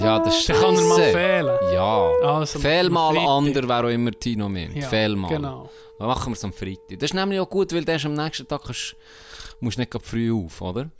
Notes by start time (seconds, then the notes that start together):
0.00 E4
0.48 A4
1.20 D5
1.42 C#5
1.91 B4
2.39 A4